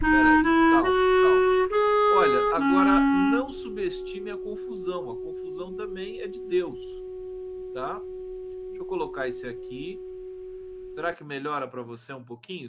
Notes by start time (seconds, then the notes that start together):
0.01 D#4
0.43 E4
0.82 F#4
1.69 G#4
2.56 C#4
3.41 F#4